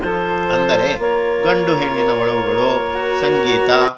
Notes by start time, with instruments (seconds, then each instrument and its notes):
0.00 bassoon F3, cello F4, saxophone A4, clarinet C5
0.98 bassoon A#3, saxophone A#4, clarinet C#5
2.94 cello F#4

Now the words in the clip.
ಅಂದರೆ ಗಂಡು ಹೆಣ್ಣಿನ ಒಳವುಗಳು, ಸಂಗೀತ,